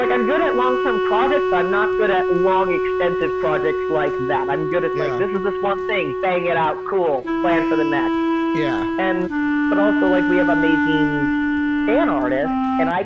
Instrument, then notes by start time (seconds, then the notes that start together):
clarinet
0.00 F#4
7.24 E4
9.29 D4
12.41 C4